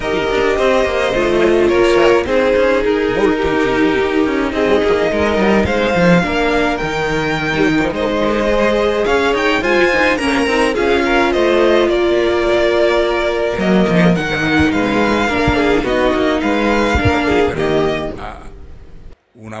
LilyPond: <<
  \new Staff \with { instrumentName = "violin" } { \time 4/4 \tempo 4 = 106 dis''2. cis''4 | c''4 ais'2. | dis''2 f''2 | g''2 dis''2 |
f''8 g''8 gis''4 ais''4 f''4 | dis''4 d''2. | dis''4 fis''4 f''2 | dis''4 f''2 dis''4 | }
  \new Staff \with { instrumentName = "violin" } { \time 4/4 ais'4 c''2 ais'4 | gis'2 g'2 | gis'4 ais'4 c''4 ais'4~ | ais'2 c''2 |
cis''4 c''4 ais'4 gis'8 ais'8 | c''4 ais'2.~ | ais'2 b'4 ais'8 gis'8 | fis'4 b'4 ais'8 gis'8 g'4 | }
  \new Staff \with { instrumentName = "viola" } { \time 4/4 g'2 f'2 | dis'1~ | dis'2. d'4 | dis'2. gis'4~ |
gis'4 f'8 dis'8 cis'8 dis'8 f'4~ | f'1 | ais4 dis'2 d'4 | dis'2 d'4 ais4 | }
  \new Staff \with { instrumentName = "cello" } { \time 4/4 dis'8 d'8 c'8 ais8 a4 ais4 | c'8 cis'8 dis'2~ dis'8 cis'8 | c'8 ais8 gis8 g8 gis8 f8 ais4 | dis2 gis2 |
cis'8 dis'8 f'4 ais8 c'8 cis'4 | a4 ais2. | fis8 f8 dis4 gis4 ais4 | b8 ais8 gis4 ais4 dis4 | }
>>